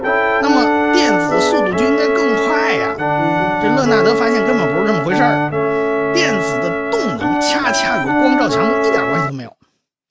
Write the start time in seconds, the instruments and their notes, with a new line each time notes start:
0.00 tuba C#4, trombone E4, horn A4, trumpet G5
0.43 trombone D4, tuba D4, trumpet F#5
1.28 tuba B3, horn G#4, trumpet E5
1.52 trumpet D5
1.71 tuba A3, trombone C#4, horn A4, trumpet E5
2.97 tuba D3, trombone D4, trumpet F#5
3.17 tuba E3
3.39 tuba F#3
3.60 tuba D3
3.84 tuba A3, trombone C#4, trumpet E5
5.08 tuba D3, trombone D4, trumpet F#5
5.50 tuba A3, trombone C#4, trumpet E5
7.19 tuba D4, trombone D4, trumpet F#5
7.61 tuba C#4, trombone E4, trumpet G5
8.05 tuba D4, trombone D4, trumpet F#5
8.45 tuba A3, trombone C#4
8.51 trumpet E5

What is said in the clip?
那么电子的速度就应该更快呀。这勒纳德发现根本不是这么回事儿，电子的动能恰恰与光照强度一点关系都没有，